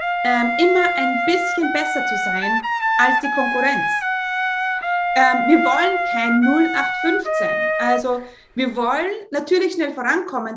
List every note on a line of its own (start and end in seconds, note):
0.00 1.60 F5
1.61 2.41 F#5
2.41 2.61 A5
2.63 2.81 A#5
2.81 3.21 A5
3.23 4.01 G#5
4.01 4.81 F#5
4.81 6.41 F5
6.41 7.21 F#5
7.25 8.05 D#5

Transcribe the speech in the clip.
ähm, immer ein bisschen besser zu sein als die Konkurrenz. Ähm, wir wollen kein 0815. Also wir wollen natürlich schnell vorankommen.